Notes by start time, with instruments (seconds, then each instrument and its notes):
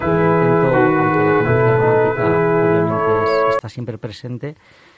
0.00 tuba E3, trombone E4, horn G#4, trumpet B4
0.71 tuba D#3, trombone F#4, horn F#4
1.10 horn G#4
1.44 tuba B2, trombone E4, horn A4
1.80 trombone D#4
2.15 tuba E3, trombone E4, horn G#4
2.88 tuba A3, horn A4, trumpet C#5
3.25 horn C#5